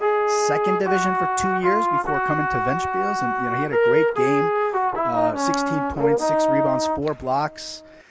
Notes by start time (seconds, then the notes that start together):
0.00 G#4
0.85 F#4
1.63 F4
2.06 F#4
3.71 A#4
4.15 G#4
4.73 F#4
4.94 E4
5.14 D#4
5.33 C#4
5.99 A#3
6.19 D#4